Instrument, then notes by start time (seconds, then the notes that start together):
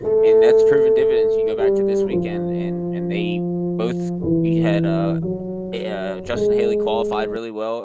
tuba
0.02 A3
1.57 G3
2.11 F3
4.22 E3
5.22 F#3
6.34 G#3